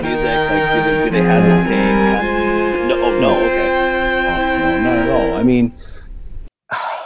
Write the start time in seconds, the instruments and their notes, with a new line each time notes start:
0.00 cello D#3, viola D#4, violin A#4 G5
1.09 cello F3, viola C4, violin G#4 G#5
1.65 cello G3, violin A#4
2.17 cello G#3, viola F4, violin C5
2.76 cello A#3
3.25 cello C4, violin G5
4.36 viola E4
4.94 violin A#4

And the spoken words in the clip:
music? Like do they do they have No. the same kind of no oh no, No. okay. No, no, not at all. I mean,